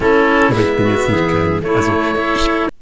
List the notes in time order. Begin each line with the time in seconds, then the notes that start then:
0.00 A3 C#4 E4 A4
0.50 G#3 B3 E5
0.82 F#4
1.09 E3 G#4
1.61 A3 E4 C#5
2.15 E4 A4